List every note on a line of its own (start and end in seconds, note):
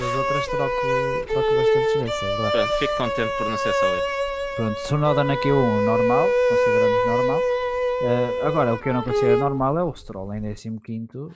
0.00 0.47 C#5
0.47 1.23 B4
1.28 2.04 A4
2.06 3.02 D5
3.02 5.04 C#5
5.04 8.81 B4
8.81 9.06 A4
9.08 9.58 G#4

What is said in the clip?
as outras troco, troco bastantes vezes, é verdade. Pronto, fico contente por não ser só eu. Pronto, Sonoda na Q1 normal, consideramos normal. Uh, agora, o que eu não considero normal é o Stroll em 15